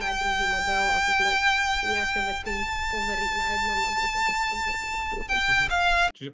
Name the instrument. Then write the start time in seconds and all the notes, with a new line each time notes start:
violin
0.00 G5
2.45 A5
5.28 G5
5.69 F5